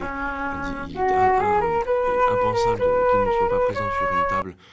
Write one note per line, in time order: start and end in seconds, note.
0.00 0.89 C#4
0.95 1.40 F#4
1.40 1.60 G#4
1.60 1.84 A#4
1.85 2.52 B4
2.52 2.76 A#4
2.78 3.25 B4
3.25 3.48 A#4
3.48 3.71 B4
3.74 4.42 C#5